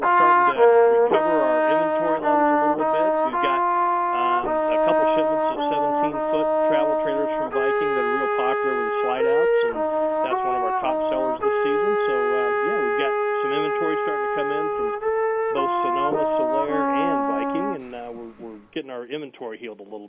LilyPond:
\new Staff \with { instrumentName = "trombone" } { \time 4/4 \tempo 4 = 108 f'4 ais4 dis'2 | d'4 dis'4 f'2 | dis'2 d'4 dis'4~ | dis'4. gis'2~ gis'8~ |
gis'8 ais'4 dis'4 fis'4 dis'8~ | dis'8 gis'2.~ gis'8~ | gis'2. a'4 | f'4 dis'4 cis'2 | }